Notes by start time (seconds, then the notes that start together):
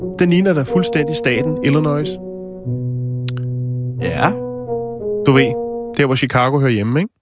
0.00 F#3
0.68 A#3
1.33 B3
2.00 F#3
2.65 B2
4.00 B3
4.66 A#3
4.99 G#3
5.33 A#3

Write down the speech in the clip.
den ligner da fuldstændig staten Illinois. Ja. Du ved, der hvor Chicago hører hjemme, ikke?